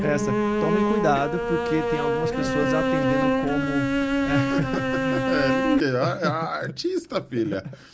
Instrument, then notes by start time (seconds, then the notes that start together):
cello
0.00 G#3
1.18 A#3
2.32 C4
3.48 C#4
4.63 C4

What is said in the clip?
Essa. Tomem cuidado, porque tem algumas pessoas atendendo como. É, ele é, é artista, filha.